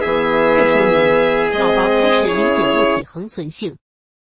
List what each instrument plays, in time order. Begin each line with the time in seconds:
0.00 bassoon E3, horn B3, trumpet G#4, violin E5
1.51 bassoon G#3, horn C4, violin D#5
2.27 bassoon C#3, horn E4, violin C#5